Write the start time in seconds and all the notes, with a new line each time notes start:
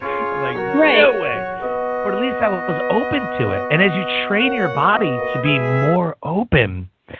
0.00 C#4 F4 G#4 C#5
0.54 F#3 F#4 A#4
0.79 G#3 B4
1.05 A#3 C#5
1.33 F#3
1.60 B3 B4 D#5
4.38 A#3 C#5 F#5
4.92 B3 B4 D#5
5.18 A#3
5.42 G#3 G#4 E5